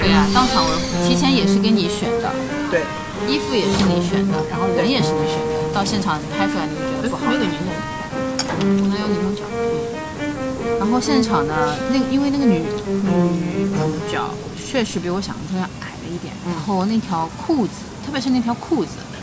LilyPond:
\new Staff \with { instrumentName = "double bass" } { \time 4/4 \tempo 4 = 133 g4 c'4 f4 g4 | gis8 ais8 c'8 d'8 dis'4 gis4 | g8 f8 g8 dis8 ais4 dis4~ | dis2 d'4 c'4 |
d'4 dis'4 c'4 g4 | gis4 ais4 dis'8 d'8 c'8 ais8 | gis8 a8 ais8 b8 c'4. ais8 | gis8 g8 f4 g8 dis8 gis4 | }